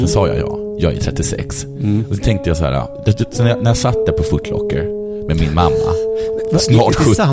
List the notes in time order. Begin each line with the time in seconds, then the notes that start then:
0.00 G#3
1.08 C#3
2.20 C#4
3.34 B3
3.89 A3
4.42 G#3
5.56 A3